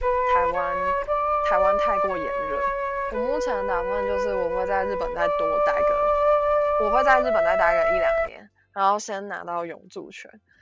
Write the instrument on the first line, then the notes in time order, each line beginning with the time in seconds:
flute
0.01 B4
0.53 C#5
1.06 D5
2.08 C#5
3.12 B4
5.18 D5
7.23 E5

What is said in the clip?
台湾台湾太过炎热。我目前的打算就是我会在日本再多待个，我会在日本再待个一两年，然后先拿到永住权。